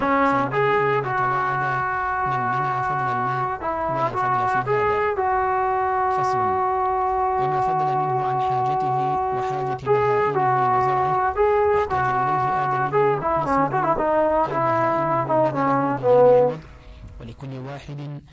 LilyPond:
\new Staff \with { instrumentName = "trombone" } { \time 4/4 \tempo 4 = 116 cis'4 gis'4 fis'2~ | fis'2. e'4 | fis'4 gis'4 fis'2~ | fis'1~ |
fis'2. gis'4 | fis'2 gis'4 fis'4~ | fis'4 gis'8 e'8 cis'8 fis'16 e'16 dis'4 | e'4. dis'8 cis'4 b4 | }